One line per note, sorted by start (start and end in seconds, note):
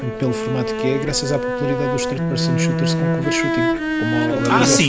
0.00 1.07 A3
1.09 2.16 B3
2.16 3.23 E3
3.23 3.77 E4
3.77 4.31 D#4
4.31 4.83 C#4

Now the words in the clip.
pelo formato que é, graças à popularidade dos third-person shooters com cover shooting. Como o Ah, sim.